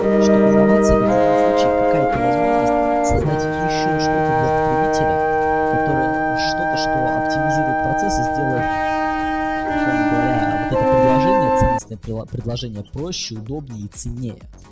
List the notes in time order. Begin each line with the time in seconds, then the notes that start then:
0.00 G3 D#4 A#4 D#5
1.07 G#3 C5 F5
2.13 A#3 D4 A#4
3.23 D#3 D#4 G5
8.59 D#4
9.67 D4
10.70 C4 C5 A5